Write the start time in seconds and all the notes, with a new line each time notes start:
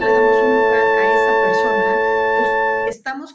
0.00 A3 E4 C#5 A5